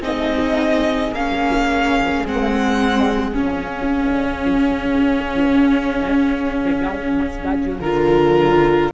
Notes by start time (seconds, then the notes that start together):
0.00 C4 D#4 G#4 D#5
1.12 A#3 C#4 F5
2.25 G#3 C4 F#5
3.33 C#4 F5
7.80 D3 F4 A#4